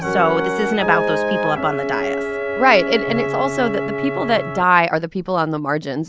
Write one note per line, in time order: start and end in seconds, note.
0.00 0.80 F#3
0.00 0.76 C#4
0.00 0.79 A#4
0.00 0.79 F#5
0.76 1.57 G#3
0.76 1.53 D#4
0.76 1.57 C5
0.76 1.56 G#5
1.55 4.63 C#4
1.55 3.07 C#4
1.55 4.64 G#4
1.55 4.63 E5
3.07 4.61 C#3